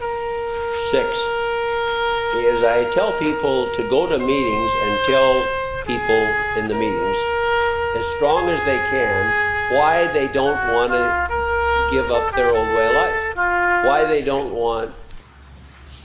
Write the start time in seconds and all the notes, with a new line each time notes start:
0.00 A#4
4.18 C5
5.86 G#4
6.71 A#4
8.34 G#4
10.44 F#4
10.87 F4
11.29 A#4
12.12 A4
12.31 G4
12.53 A4
13.35 F4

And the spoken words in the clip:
six is I tell people to go to meetings and tell people in the meetings as strong as they can why they don't want to give up their old way of life, why they don't want